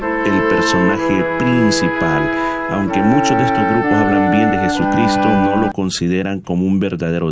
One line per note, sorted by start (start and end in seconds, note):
0.00 0.95 A3
0.00 3.81 E4
0.00 0.96 A4
0.00 0.96 C5
0.95 1.90 E3
0.95 2.87 G#4
0.95 2.86 B4
1.93 2.85 E4
2.85 3.80 C#4
2.85 4.74 A4
2.85 3.83 G5
3.81 4.76 D4
3.81 5.72 D4
3.81 4.78 F#5
4.74 5.72 G3
4.74 5.70 B4
4.74 5.72 G5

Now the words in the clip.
el personaje principal. Aunque muchos de estos grupos hablan bien de Jesucristo, no lo consideran como un verdadero